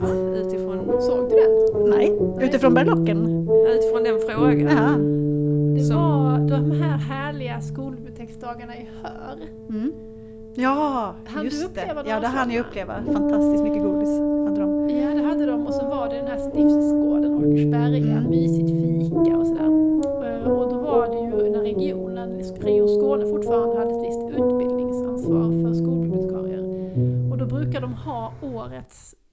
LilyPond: \new Staff \with { instrumentName = "tuba" } { \time 4/4 \tempo 4 = 69 fis4 b8 a8 gis8 fis8 e4 | a4 d2. | a1~ | a2. d'4~ |
d'2 cis'4 d'4 | d4 e4 e'8 dis'8 cis'8 b8 | ais8 gis8 fis4 gis4 ais4 | b4 e4 fis4 b,4 | }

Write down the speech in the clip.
Ja. Utifrån, Såg du den? Nej, Nej. utifrån barocken. Utifrån den frågan. Jaha. Det Som- var de här härliga skolbiblioteksdagarna i Hör. Mm. Ja, Hann du just det. Ja, det hann jag uppleva. Mm. Fantastiskt mycket godis hade de. Ja, det hade de. Och sen var det den här stiftsgården, Åkersberga, Mm. mysigt fika och sådär. Eh, Och då var det ju när regionen, Region Skåne fortfarande hade ett visst utbildningsansvar för skolbibliotekarier. Och då brukar de ha årets